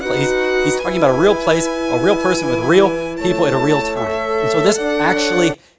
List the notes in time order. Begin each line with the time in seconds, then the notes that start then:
0.00 D#4 F#4 B4 F#5
0.79 E4 G#5
2.40 E3
3.16 A3 C#5 A5
3.96 A4 E5
4.75 D4 D5 F#5
5.14 C#5